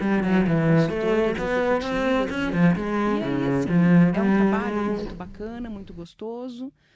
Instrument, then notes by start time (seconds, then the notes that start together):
cello
0.00 G3
0.23 F#3
0.46 E3
0.89 A3
1.38 B3
1.81 C4
2.29 C#4
2.52 F3
2.75 G#3
3.21 C#3
3.68 F3
4.13 G3
4.59 G#3